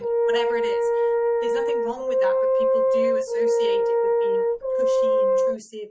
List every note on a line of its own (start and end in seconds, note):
0.00 1.96 A#4
1.97 3.27 C5
3.27 4.57 A#4
4.61 5.56 C5